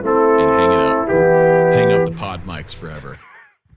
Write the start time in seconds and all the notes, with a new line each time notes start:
0.00 A3 C4 E4 A4
1.06 E3 B3 G4